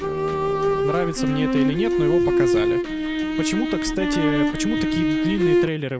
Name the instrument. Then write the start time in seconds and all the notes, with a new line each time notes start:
viola
0.00 G4
1.16 C4
1.73 F4
2.84 D#4
3.98 D4
4.53 D#4
5.37 F4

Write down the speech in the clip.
Э, нравится мне это или нет, но его показали. Почему-то, кстати, почему такие длинные трейлеры?